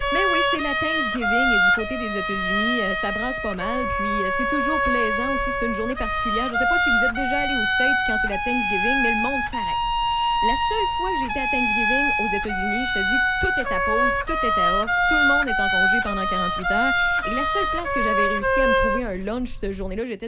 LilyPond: \new Staff \with { instrumentName = "oboe" } { \time 4/4 \tempo 4 = 101 cis''4 dis''4 f''4 dis''4~ | dis''2 cis''2~ | cis''2 dis''4 f''4 | fis''2 gis''2 |
ais''2. gis''4~ | gis''4 fis''2 cis''4 | dis''4 f''4 fis''4 dis''4 | f''4 dis''4 cis''4 c''4 | }